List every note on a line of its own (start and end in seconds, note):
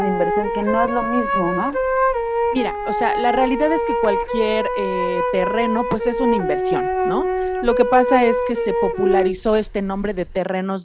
0.00 0.43 G#4
0.43 0.64 A#4
0.66 0.87 C5
0.87 1.72 C#5
1.74 2.13 C5
2.13 2.55 A#4
2.56 3.39 G#4
3.39 4.25 A#4
4.27 5.97 B4
5.99 6.38 A#4
6.38 7.66 F#4
7.67 8.52 B4
8.54 8.93 A#4
8.93 9.36 F#4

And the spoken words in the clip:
de inversión, que no es lo mismo, ¿no? Mira, o sea, la realidad es que cualquier eh, terreno, pues es una inversión, ¿no? Lo que pasa es que se popularizó este nombre de terrenos